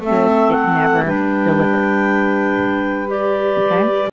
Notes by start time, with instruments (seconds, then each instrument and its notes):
0.00 double bass A3, clarinet C4 E5, saxophone A4
0.52 clarinet F#5
1.02 double bass G3, clarinet D4 G5, saxophone B4
3.07 clarinet G4 D5